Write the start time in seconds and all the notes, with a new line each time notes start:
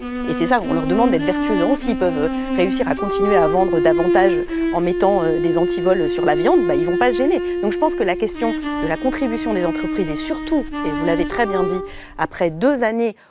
0.00 B3
0.63 C4
1.19 D4
1.81 C4
2.97 G4
3.56 F4
4.49 E4
4.80 F4
8.35 D#4
8.62 D4
8.94 D#4
10.71 D4
11.30 G4